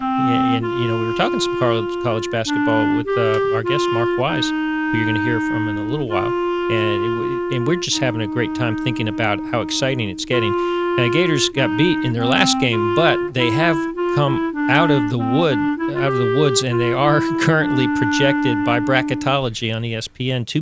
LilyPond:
\new Staff \with { instrumentName = "clarinet" } { \time 4/4 \tempo 4 = 99 c'4 f'2. | d'4 g'4 f'4 dis'4~ | dis'2 f'2~ | f'4 dis'2.~ |
dis'4 f'2 dis'4 | c'4 f'4 e'4 f'8 e'8 | d'4 c'8 d'8 e'16 f'16 g'4 f'8 | e'4 d'2. | }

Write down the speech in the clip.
And you know, we were talking some college college basketball with uh, our guest Mark Wise, who you're going to hear from in a little while, and w- and we're just having a great time thinking about how exciting it's getting. The Gators got beat in their last game, but they have come out of the wood out of the woods, and they are currently projected by bracketology on ESPN to